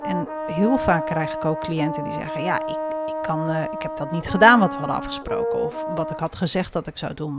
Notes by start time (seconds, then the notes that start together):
0.00 D4
0.26 D#4
1.75 D4
2.24 D#4
4.26 C#4
5.25 A#3
5.72 D#4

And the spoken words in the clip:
En heel vaak krijg ik ook cliënten die zeggen: Ja, ik, ik, kan, eh, ik heb dat niet gedaan wat we hadden afgesproken. Of wat ik had gezegd dat ik zou doen.